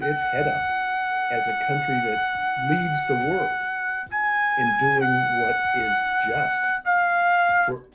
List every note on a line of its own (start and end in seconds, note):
0.00 4.09 F#5
4.10 5.00 G#5
5.00 6.82 F#5
6.84 7.72 F5